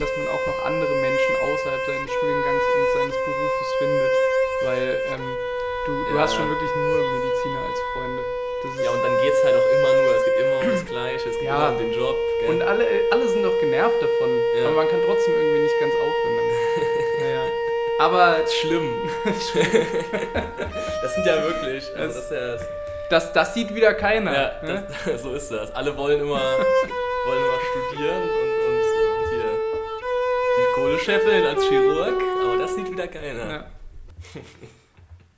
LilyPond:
\new Staff \with { instrumentName = "violin" } { \time 4/4 \tempo 4 = 58 c''2 b'4 c''4~ | c''4 b'2.~ | b'8 c''2 ais'4.~ | ais'1~ |
ais'1 | dis''4 d''2.~ | d''4. c''8 b'4 a'4~ | a'4 b'4 a'8 g'8 fis'4 | }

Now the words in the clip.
dass man auch noch andere Menschen außerhalb seines Studiengangs und seines Berufes findet, weil ähm, du, du ja. hast schon wirklich nur Mediziner als Freunde. ja, und dann geht es halt auch immer nur, es geht immer um das Gleiche, es geht ja. immer um den Job. Gell? Und alle, alle sind doch genervt davon, ja. aber man kann trotzdem irgendwie nicht ganz aufhören damit. naja. Aber. Schlimm. das sind ja wirklich. Also das, das, ja das, das, sieht wieder keiner. Ja, ne? das, so ist das. Alle wollen immer wollen immer studieren und, und, und hier die Kohle scheffeln als Chirurg, aber das sieht wieder keiner. Ja,